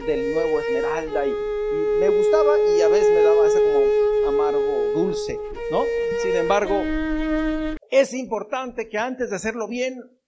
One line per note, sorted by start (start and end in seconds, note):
0.00 1.07 A#4
1.07 5.51 G#4
5.55 6.64 A#4
6.64 7.75 D#4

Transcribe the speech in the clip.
Del nuevo Esmeralda y, y me gustaba y a veces me daba ese como amargo dulce, ¿no? Sin embargo, es importante que antes de hacerlo bien,